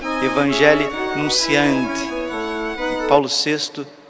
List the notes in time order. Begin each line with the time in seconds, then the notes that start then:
0.00 C4 D#4 D#5 G#5
0.46 C#4 G#4 C#5 E5
0.90 D#4 F#4 F#5
1.17 B4
1.37 E4 G#5
1.62 D#4
1.82 C#4 C#5
2.08 B3
2.27 A3 F#5
2.75 B3 D#4 B4
2.99 A4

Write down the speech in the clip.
Evangelho Nunciante. E Paulo VI